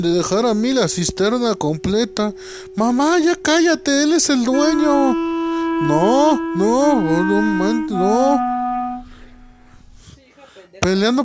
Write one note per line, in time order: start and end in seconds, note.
0.00 4.50 F#4
4.50 6.76 E4
6.77 7.89 D#4
7.89 9.02 B3